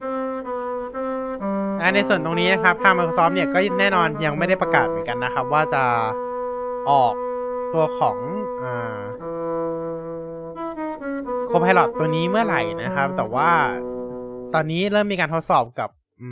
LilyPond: \new Staff \with { instrumentName = "bassoon" } { \time 4/4 \tempo 4 = 131 c'4 b4 c'4 g4 | c4 a4 b4 cis'4 | b8 a8 gis8 fis8 e4 b4~ | b1~ |
b1 | e2. e'8 dis'8 | cis'8 b8 ais4 b4 e4 | fis4 b,2. | }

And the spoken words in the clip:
ในส่วนตรงนี้นะครับทาง Microsoft เนี่ยก็แน่นอนยังไม่ได้ประกาศเหมือนกันนะครับ ว่าจะ ออกตัวของอ่า Copilot ตัวนี้เมื่อไหร่นะครับ แต่ว่า ตอนนี้เริ่มมีการทดสอบกับ